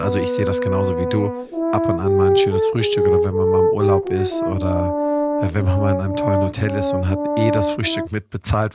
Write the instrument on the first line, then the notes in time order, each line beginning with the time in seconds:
horn
0.00 B3
1.51 E4
2.01 G4
2.50 A4
2.78 G#4
3.31 A4
3.78 G4
4.05 F#4
4.30 E4
4.53 D4
5.55 C#4
6.03 D4
6.54 C#4
7.05 D4
7.82 E4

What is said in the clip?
Also ich sehe das genauso wie du. Ab und an mal ein schönes Frühstück oder wenn man mal im Urlaub ist oder äh, wenn man mal in einem tollen Hotel ist und hat eh das Frühstück mitbezahlt,